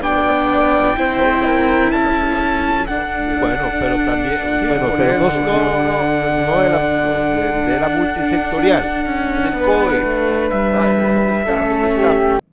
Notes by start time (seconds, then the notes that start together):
0.00 B3 D4 D5 G5
0.96 C4 E4 C5
1.46 A#4
1.91 C#4 A4 A5
2.87 D4 F#5
4.78 D3
7.65 D4
9.05 C#4
9.53 B3 B4
10.03 A3
10.50 G3 E5
11.44 A3 C#4 A4
11.95 G4